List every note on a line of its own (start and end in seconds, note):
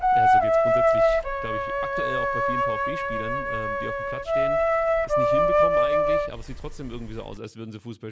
0.00 0.40 F#5
0.40 1.22 E5
1.24 4.25 C#5
4.25 5.07 E5
5.08 6.31 D5